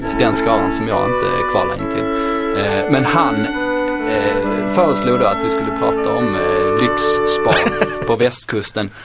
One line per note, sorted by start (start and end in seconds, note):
0.00 0.89 A2
0.00 0.87 C#4
0.00 0.87 E4
0.00 0.89 A4
0.87 1.75 B3
0.87 1.75 F#4
0.87 1.76 B4
0.87 1.77 D5
1.75 2.64 C#4
1.75 2.63 E4
1.75 3.51 A4
1.75 2.66 E5
2.63 5.28 D4
2.63 3.08 D4
2.63 4.43 F#5
3.08 3.52 C#4
3.51 3.97 B3
3.51 5.28 B4
3.97 4.41 A3
4.41 5.27 G3
4.41 5.96 E5
5.27 6.16 A3
5.27 6.17 C#4
5.27 8.15 A4
5.96 8.15 D5
6.17 8.15 D3
6.17 8.15 F#4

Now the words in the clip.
den skaran som jag inte kvalade in till. Men han eh, föreslog då att vi skulle prata om eh, lyxspa på västkusten.